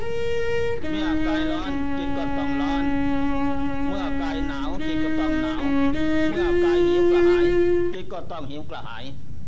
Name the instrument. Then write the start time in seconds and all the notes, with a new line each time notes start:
viola
0.00 A#4
0.83 D#4
1.63 C#4
4.78 D#4
5.59 C#4
5.94 D#4
6.34 F4